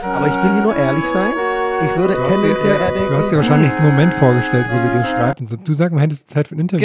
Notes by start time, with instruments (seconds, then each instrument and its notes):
0.00 bassoon F#3, clarinet C#4, oboe A#4, flute F#5
0.67 bassoon C#4, clarinet E4, oboe C#5, flute G#5
1.00 bassoon B3
1.34 bassoon A#3, clarinet F#4, flute F#5
2.00 bassoon B3, oboe B4, flute D#5
3.31 bassoon C4, clarinet D#4, oboe G#4, flute F#5
4.66 bassoon C#4, clarinet F4, flute F5
5.01 bassoon C4, clarinet D#4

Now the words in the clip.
Aber ich will hier nur ehrlich sein. Ich würde Du dir, tendenziell ja, eher denken, du hast dir wahrscheinlich hm, den Moment vorgestellt, wo sie dir schreibt und so, du sag mal, hättest Zeit für ein Interview.